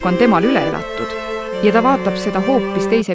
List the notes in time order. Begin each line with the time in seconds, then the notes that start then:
0.00 C4 E4 G4 C5
0.39 B3 D5
0.74 A3 A4 C5 E5
1.51 F#3 D5
2.28 G3 G4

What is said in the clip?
on temal üle elatud ja ta vaatab seda hoopis teise